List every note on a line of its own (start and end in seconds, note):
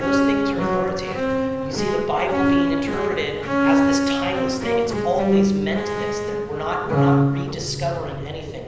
0.00 0.58 C#4
0.58 1.14 F#3
1.14 1.72 C4
1.76 2.31 G#3
2.31 2.87 C#4
2.87 3.45 G#3
3.46 4.32 C#4
4.32 4.61 C4
4.62 4.91 A#3
4.92 5.19 G#3
5.19 5.76 G3
5.76 6.91 G#3
6.92 7.49 C#3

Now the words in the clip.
those things are authoritative. You see the Bible being interpreted as this timeless thing. It's always meant this. That we're not we're not rediscovering anything